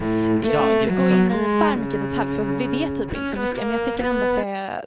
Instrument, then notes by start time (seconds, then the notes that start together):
cello
0.00 A2
0.43 A3
0.89 F#3
1.31 G#3
1.75 C#3
3.14 C#4
3.36 B3
3.55 A#3
4.01 B3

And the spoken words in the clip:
Jag ja, kommer inte gud, gå alltså... in i för mycket detalj för vi vet typ inte så mycket men jag tycker ändå att det,